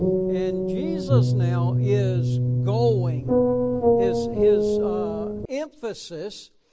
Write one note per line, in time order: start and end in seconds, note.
0.00 1.09 F#3
1.09 3.27 B2
3.28 3.81 B3
3.81 4.34 A#3
4.34 5.43 G#3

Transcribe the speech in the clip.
And Jesus now is going. His, his uh, emphasis